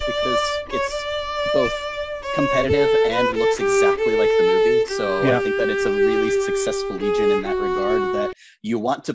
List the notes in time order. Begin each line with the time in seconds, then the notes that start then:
0.00 D5
0.70 C#5
0.89 D5
2.22 C#5
2.67 A4
3.11 B4
3.34 A4
3.59 G4
3.97 A4
4.88 G4
7.00 G#4
7.45 F#4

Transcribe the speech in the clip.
because it's both competitive and looks exactly like the movie. So yeah. I think that it's a really successful Legion in that regard that you want to